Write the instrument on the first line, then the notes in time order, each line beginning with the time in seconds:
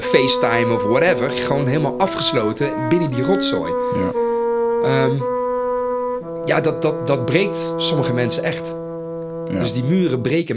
bassoon
0.00 B3
1.03 B2
2.01 E4
2.59 D#4
3.10 C#4
3.61 B3
4.12 A#3
5.17 B3
6.20 E3